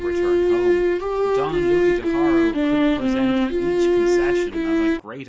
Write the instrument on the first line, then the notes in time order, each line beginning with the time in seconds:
viola
0.00 F4
1.00 G4
1.50 F4
2.03 E4
2.53 D4
3.00 C4
3.50 F4
4.53 E4